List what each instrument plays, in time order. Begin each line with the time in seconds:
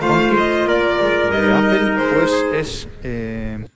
0.00 double bass A3, clarinet F4, trumpet C5, violin F5
0.37 violin D#5
0.65 double bass A#3, trumpet A#4, violin D5
1.01 double bass G#3
1.30 double bass G3, clarinet D#4, violin D#5
1.96 double bass G#3, violin C5
2.31 trumpet G#4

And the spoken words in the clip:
HomeKit de Apple, pues es eh,